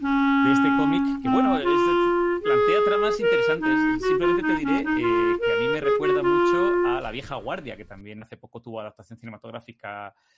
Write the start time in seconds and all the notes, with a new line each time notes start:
0.00 C#4
1.21 C4
1.61 F4
2.41 G#4
3.19 A#4
3.58 D#4
3.99 F#4
4.19 F4
4.39 D#4
4.61 C#4
4.82 D#4
5.00 F4
5.38 A#4
5.81 G#4
6.00 F#4
6.20 F4